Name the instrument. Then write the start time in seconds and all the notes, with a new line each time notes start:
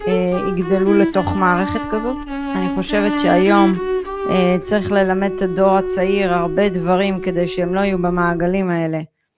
viola
0.00 A4
0.31 G4
0.61 F#4
0.86 E4
1.12 D4
2.27 C#4
2.88 D4
3.45 E4
3.74 F#4
4.05 G4
4.62 F#4